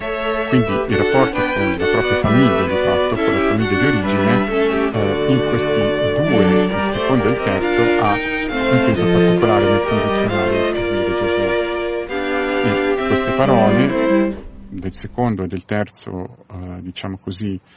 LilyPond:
<<
  \new Staff \with { instrumentName = "violin" } { \time 4/4 \tempo 4 = 134 e''2 fis''4 g''4 | fis''4 e''4 d''4 e''4 | fis''4 e''2 d''4~ | d''1~ |
d''8 dis''8 f''4 g''4 f''4 | dis''4 d''4 dis''4 f''8 dis''8 | d''2. f''4~ | f''4 e''4 d''4 c''4 | }
  \new Staff \with { instrumentName = "violin" } { \time 4/4 cis''4. b'8 a'4 b'4 | a'8 d''8 b'2 a'8 g'8 | fis'4 b'4 a'8 g'8 fis'4~ | fis'2 a'4 ais'8 c''8 |
ais'2. c''4 | a'4 ais'2 c''4 | ais'2. g'4~ | g'2~ g'8 f'8 e'4 | }
  \new Staff \with { instrumentName = "viola" } { \time 4/4 a'4. g'8 fis'8 e'8 d'8 e'8 | fis'4 g'4 fis'4 e'4 | d'2 cis'4 a4~ | a2 d'4 g'4~ |
g'4 f'4 dis'4 c'4 | f'2 g'4 f'4~ | f'2. d'4~ | d'4 c'4 b4 c'8 e'8 | }
  \new Staff \with { instrumentName = "cello" } { \time 4/4 a2 d'8 cis'8 b8 cis'8 | d'8 b8 g8 a8 b4 cis'4 | d'4 g4 a4 d4~ | d2 fis4 g8 a8 |
ais8 c'8 d'4 dis'4 a4 | f4 ais4 a8 g8 a4 | ais2. b4~ | b4 c'4 g4 a8 g8 | }
>>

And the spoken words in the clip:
Quindi il rapporto con la propria famiglia, di fatto, con la famiglia di origine, eh, in questi due, il secondo e il terzo, ha un peso particolare nel condizionare il seguire Gesù. E queste parole del secondo e del terzo, eh, diciamo così,